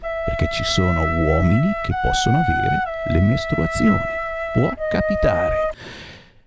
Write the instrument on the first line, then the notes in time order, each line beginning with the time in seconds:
flute
0.02 E5
1.90 F#5
2.85 E5
4.77 D#5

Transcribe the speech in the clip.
Perché ci sono uomini che possono avere le mestruazioni. Può capitare.